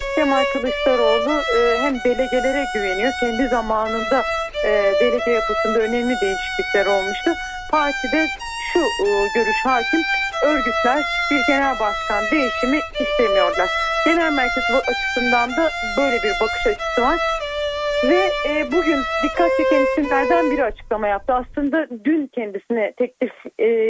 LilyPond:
\new Staff \with { instrumentName = "violin" } { \time 4/4 \tempo 4 = 93 cis''4 d''4 e''4 fis''4~ | fis''2 e''4 d''4 | e''4 fis''2. | g''4 ais''4 a''4 g''4 |
e''4 f''4 e''2 | d''4 e''4 f''4 g''4 | f''2 e''4 d''4~ | d''4 e''4 c''4 b'4 | }